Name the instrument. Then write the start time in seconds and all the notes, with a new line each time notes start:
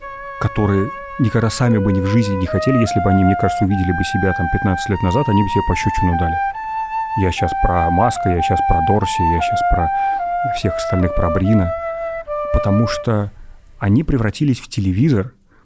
flute
0.00 C#5
1.64 B4
2.45 D#5
2.85 F5
3.69 G5
4.91 A#5
5.71 A5
6.11 G5
6.53 A5
7.36 G5
8.14 F5
8.37 G5
9.00 A5
9.39 F5
9.78 G5
10.19 F5
10.62 E5
11.00 D5
11.43 E5
12.26 D5